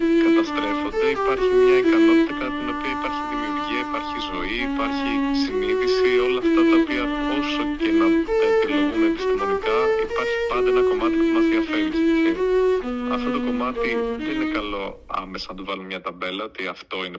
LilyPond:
\new Staff \with { instrumentName = "viola" } { \time 4/4 \tempo 4 = 131 e'4 d'4 a'8 g'8 fis'4 | e'4 d'2.~ | d'2 cis'2 | fis'2 e'4 d'4~ |
d'4 e'4 a'4 d'8 e'8 | fis'8 g'8 a'4 ais'4 fis'4 | e'4. dis'8 e'4 fis'4 | b2 ais4 dis'4 | }